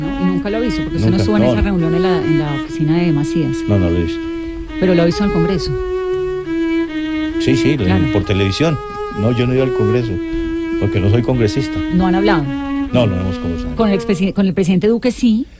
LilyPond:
\new Staff \with { instrumentName = "viola" } { \time 4/4 \tempo 4 = 135 cis'4 dis'4 e'2 | fis'4 e'8 dis'8 e'2~ | e'2~ e'8 dis'4 gis'8~ | gis'8 fis'2 e'4 dis'8~ |
dis'8 e'4 dis'4 gis'4.~ | gis'4. fis'4 e'4.~ | e'4. dis'4. e'4 | cis'4 b2 ais4 | }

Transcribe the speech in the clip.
¿no? Y nunca lo ha visto, porque usted no estuvo en no, esa no. reunión en la, en la oficina de Macías, No, no lo he visto. pero lo en el Congreso. Sí, sí, Claro. por televisión. No, yo no he ido al Congreso, porque no soy congresista. No han hablado. No, no hemos conversado. Con el, con el presidente Duque sí.